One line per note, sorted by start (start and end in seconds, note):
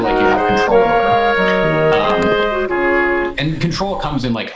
0.00 0.66 D#4
0.00 0.35 F#4
0.00 0.36 A#4
0.00 0.67 F#5
0.35 0.68 G#4
0.35 0.69 C5
0.69 1.01 A#3
0.69 2.02 A#4
0.69 2.02 C#5
0.69 1.35 F5
1.01 1.34 G#3
1.36 1.69 F#3
1.36 2.67 D#5
1.69 2.02 D#3
2.02 2.68 G#3
2.02 2.51 G#4
2.02 2.68 C5
2.51 2.67 F#4
2.67 3.35 C#3
2.67 3.33 F4
2.67 3.35 G#4
2.67 3.33 C#5